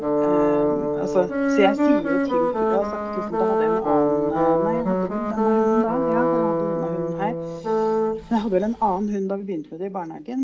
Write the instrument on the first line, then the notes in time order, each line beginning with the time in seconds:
bassoon
0.00 D3
1.28 C#4
1.76 D4
2.03 C#4
2.28 B3
2.53 A3
2.80 G#3
3.31 A3
3.83 D3
4.32 E3
4.84 F#3
5.08 G#3
5.35 A3
5.87 E3
7.63 A3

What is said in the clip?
um, altså, Så jeg sier jo til Jeg har sagt liksom Da hadde jeg jo en annen eh, Nei, jeg hadde vel denne hunden da. Ja, jeg hadde denne hunden her. Men jeg hadde vel en annen hund da vi begynte med det i barnehagen.